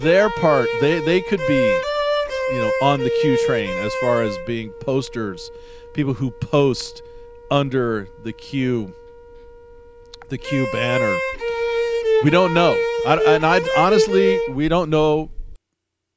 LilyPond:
\new Staff \with { instrumentName = "violin" } { \time 4/4 \tempo 4 = 132 ais'2. c''4 | d''4 c''4. ais'4. | c''2 ais'2~ | ais'1~ |
ais'1~ | ais'2. c''4~ | c''4 ais'4. a'8 ais'4~ | ais'4 a'8 ais'8 c''8 a'8 ais'4 | }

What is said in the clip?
their part they they could be you know on the Q train as far as being posters, people who post under the Q the Q banner. We don't know, I, and I honestly we don't know